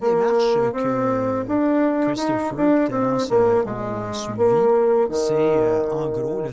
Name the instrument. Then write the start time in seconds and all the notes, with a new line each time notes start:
bassoon
0.00 A#3
0.72 C4
1.47 D4
2.16 D#4
2.56 D4
2.90 C4
3.29 A#3
3.64 G#3
4.37 A#3
5.08 D#3